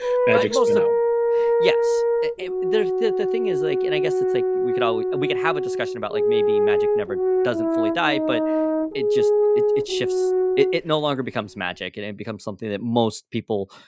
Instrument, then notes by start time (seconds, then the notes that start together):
horn
0.00 B4
0.50 A#4
2.38 F#4
6.09 G#4
7.07 F#4
7.50 E4
7.97 D#4
8.91 G#4
9.88 F#4